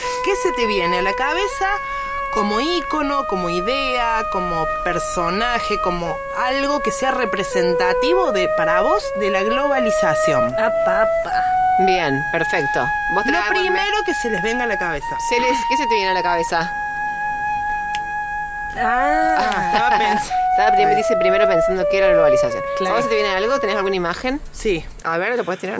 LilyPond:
\new Staff \with { instrumentName = "flute" } { \time 4/4 \tempo 4 = 80 b'2 cis''2 | dis''1 | cis''2 b'4 dis''4 | cis''4 dis''4 e''4 fis''4 |
gis''1 | ais''2 gis''2~ | gis''4 fis''4 gis''4 fis''4 | e''4 d''4 cis''2 | }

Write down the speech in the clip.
¿qué se te viene a la cabeza como ícono, como idea, como personaje, como algo que sea representativo de para vos de la globalización? Ah, papa. Bien, perfecto. ¿Vos tenés Lo algo en mente? primero que se les venga a la cabeza. Celes, ¿qué se te viene a la cabeza? Ah, Estaba pensando. Estaba prim- dice primero pensando qué era la globalización. Claro. ¿A vos se te viene algo? ¿Tenés alguna imagen? Sí, A ver, ¿lo puedes tirar?